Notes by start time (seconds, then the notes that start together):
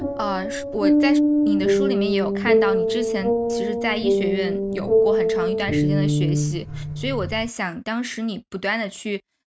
0.00 C#4
0.80 D4
1.62 G3
2.45 A3
3.22 A#3
4.02 G3
4.86 A3
5.68 D3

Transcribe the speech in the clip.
呃我在。你的书里面也有看到，你之前其实，在医学院有过很长一段时间的学习，所以我在想，当时你不断的去